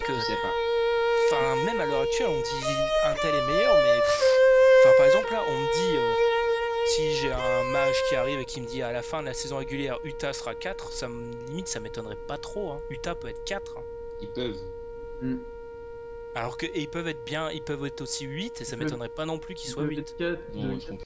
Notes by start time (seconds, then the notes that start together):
0.00 A#4
2.61 D#5
3.16 D5
4.20 C5
5.23 A#4
7.37 C5
8.42 A#4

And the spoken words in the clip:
que. Je sais pas. Enfin, même à l'heure actuelle, on dit un tel est meilleur, mais. pff, Enfin, par exemple, là, on me dit. euh, si j'ai un mage qui arrive et qui me dit à la fin de la saison régulière, Utah sera 4, ça me, limite, ça m'étonnerait pas trop. Hein. Utah peut être 4. hein. Ils peuvent. hmm. Alors que, et ils peuvent être bien, ils peuvent être aussi 8, et ça m'étonnerait pas non plus qu'ils soient de 8. 4, Non, de je 4